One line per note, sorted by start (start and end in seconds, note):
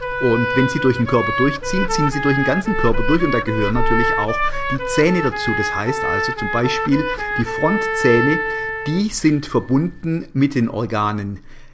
0.00 1.05 B4
1.05 1.58 C#5
1.61 1.88 B4
1.88 2.11 A4
2.11 2.64 G#4
2.64 2.91 A4
2.93 3.18 B4
3.18 3.45 C#5
3.46 3.72 B4
3.74 4.27 A4
4.27 4.51 D5
4.51 4.78 C#5
4.78 5.05 B4
5.05 5.30 A4
5.30 5.83 G#4
5.85 6.36 A4
6.36 6.62 G#4
6.62 6.88 A4
6.91 7.17 B4
7.17 7.44 G#4
7.45 9.04 A4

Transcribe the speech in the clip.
Und wenn sie durch den Körper durchziehen, ziehen sie durch den ganzen Körper durch und da gehören natürlich auch die Zähne dazu. Das heißt also zum Beispiel die Frontzähne, die sind verbunden mit den Organen